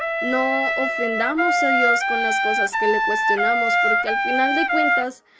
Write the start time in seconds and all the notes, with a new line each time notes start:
0.00 E5
1.37 F5
2.00 G5
2.72 A5
3.37 F5
4.06 G5
4.69 F5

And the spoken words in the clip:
No ofendamos a Dios con las cosas que le cuestionamos, porque al final de cuentas